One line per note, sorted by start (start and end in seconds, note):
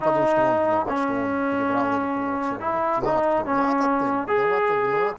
0.00 0.86 D#4
0.88 2.59 C#4
2.59 3.02 E4
3.04 3.45 D#4
3.45 4.27 C#4
4.27 5.13 G#4